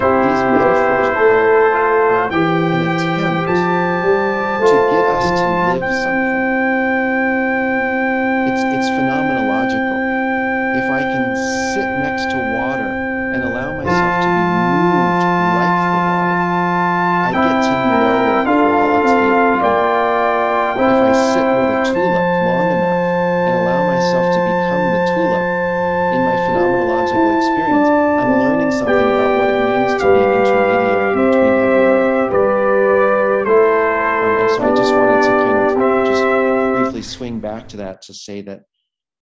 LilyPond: <<
  \new Staff \with { instrumentName = "trumpet" } { \time 4/4 \tempo 4 = 52 c''2 g''4 a''4~ | a''4 g''2.~ | g''1 | a''2. g''4 |
f''4 g''2 a''4~ | a''1~ | a''4 g''4 f''4 e''4 | d''4 c''4 d''4 e''4 | }
  \new Staff \with { instrumentName = "horn" } { \time 4/4 g'4 a'4 c''2~ | c''1~ | c''1~ | c''2.~ c''8 ais'8 |
a'4 d''4 c''2~ | c''1 | d''2 b'4 c''4 | b'4 a'4 g'2 | }
  \new Staff \with { instrumentName = "trombone" } { \time 4/4 e'4. f'8 g'2 | f'4 e'2.~ | e'1 | f'2. e'4 |
f'2 e'4 f'4~ | f'1~ | f'4 g'2.~ | g'4 e'4 d'4 c'4 | }
  \new Staff \with { instrumentName = "tuba" } { \time 4/4 c'8 b8 a4 e4 f8 g8 | a8 f8 c'2.~ | c'1 | f2. c'4 |
d'8 c'8 ais4 c'4 f4~ | f2. f'8 e'8 | d'8 c'8 b4 g4 c'4 | g4 a4 b4 c'4 | }
>>